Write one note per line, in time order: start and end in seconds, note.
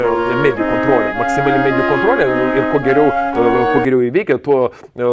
0.00 0.56 A#3
0.00 0.55 F4
0.00 0.55 A#4
0.00 0.57 C#5
0.55 1.12 C4
0.55 1.10 D#4
0.55 3.32 G#4
0.55 1.12 D#5
1.13 2.23 C#4
1.13 1.39 C#4
1.13 1.68 F5
1.39 1.67 D#4
1.68 2.22 F4
1.68 1.93 D#5
1.93 2.21 C#5
2.22 2.79 C4
2.22 2.78 D#4
2.22 2.80 D#5
2.78 3.61 C#4
2.78 3.34 C#4
2.78 3.31 F5
3.31 3.85 A#3
3.31 3.85 C#5
3.31 3.85 F#5
3.62 3.85 D#4